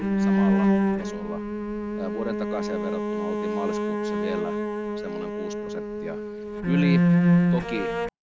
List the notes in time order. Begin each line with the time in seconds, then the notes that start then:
0.00 G3
0.99 G#3
6.63 F3
7.61 A#3